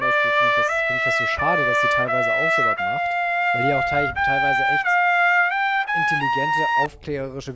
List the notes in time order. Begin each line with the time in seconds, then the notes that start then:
0.00 D5
0.68 E5
1.37 D5
2.07 E5
2.77 F5
4.15 G5
4.84 F5
5.50 G5
5.87 G#5
6.20 A#5